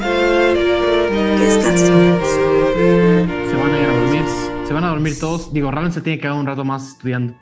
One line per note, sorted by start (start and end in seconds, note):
0.00 0.55 A3
0.00 1.11 F4
0.00 0.57 C5
0.00 0.54 F5
0.54 0.82 A#3
0.54 1.39 A#4
0.54 1.08 D5
0.84 1.08 A3
1.08 1.63 G3
1.08 1.63 D#4
1.08 1.64 D#5
1.39 1.66 A4
1.63 2.19 F3
1.63 2.18 F4
1.63 2.75 A#4
1.63 2.19 D5
2.19 2.74 D#3
2.19 2.74 G4
2.19 3.27 C5
2.74 3.29 F3
2.74 3.02 F4
2.74 3.26 A4
3.02 3.27 D#4
3.26 4.93 A#2
3.26 4.91 D4
3.26 4.90 F4
3.26 4.90 A#4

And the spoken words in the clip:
Que descanses, Magnus. Se van a ir a dormir. Se van a dormir todos. Digo, Ram se tiene que quedar un rato más estudiando.